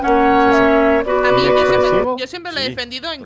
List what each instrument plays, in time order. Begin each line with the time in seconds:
0.00 bassoon A#3, clarinet C#4, oboe C#5, flute F#5
0.51 flute E5
1.04 bassoon B3, clarinet F#4, oboe B4, flute D5